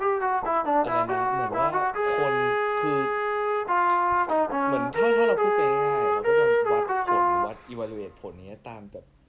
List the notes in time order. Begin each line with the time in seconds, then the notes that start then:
0.00 G4
0.21 F#4
0.45 E4
0.65 D4
0.87 E4
1.08 F#4
1.53 E4
1.72 F#4
1.95 G#4
3.67 F4
4.28 D#4
4.50 C#4
4.94 A#4
5.37 G#4
6.23 A#4
6.65 G#4
6.88 F#4
7.07 F4